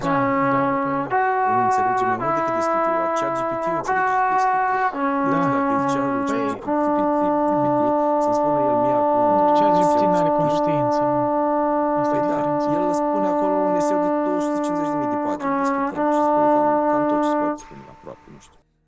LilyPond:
\new Staff \with { instrumentName = "trombone" } { \time 4/4 \tempo 4 = 109 cis'2 fis'2 | e'2. fis'4~ | fis'4 cis'2. | d'1~ |
d'1~ | d'1~ | d'1 | cis'4 d'2. | }